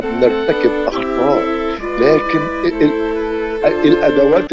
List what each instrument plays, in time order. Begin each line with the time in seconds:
0.00 bassoon A3, viola C4, violin A4, oboe F#5
0.49 bassoon B3, viola D4
0.90 bassoon C4, viola E4, violin G4, oboe E5
1.33 violin A4
1.77 bassoon G#3, viola F4, violin B4, oboe D5
2.24 viola E4
2.68 bassoon A3, violin A4, oboe C5
3.14 oboe B4
3.60 bassoon D3, viola F4, oboe C5
4.06 viola D4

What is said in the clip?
بنرتكب أخطاء لكن الأدوات